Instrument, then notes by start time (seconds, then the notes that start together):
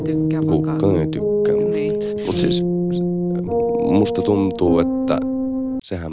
tuba
0.00 D#3
1.15 G#3
2.31 F3
3.47 A#3
4.65 C4